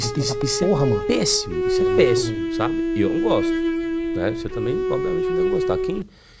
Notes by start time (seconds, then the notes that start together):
0.01 G#4
1.51 F#4
2.22 E4
4.50 F#4